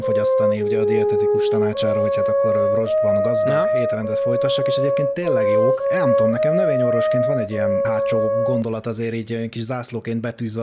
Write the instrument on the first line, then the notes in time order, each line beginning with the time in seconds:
horn
0.00 C5
0.57 G#4
1.72 C#5
2.84 D#5
4.01 C#5
5.21 C5
5.77 C#5
6.31 D#5
7.49 C#5